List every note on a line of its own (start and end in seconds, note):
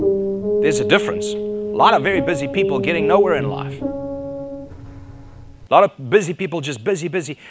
0.00 0.41 G3
0.41 2.10 G#3
2.14 2.54 C#4
2.54 2.95 G3
2.95 3.37 G#3
3.37 3.79 C#3
3.81 4.65 C#4